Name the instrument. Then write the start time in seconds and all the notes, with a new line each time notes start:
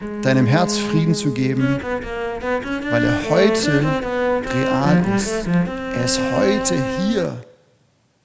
cello
0.01 G#3
1.59 C#4
1.82 B3
2.02 A#3
2.41 B3
2.63 C#4
2.82 D4
3.22 A3
3.62 D4
3.83 C4
4.02 B3
4.44 C4
4.84 F3
5.03 G3
5.24 A3
5.46 F3
5.66 C4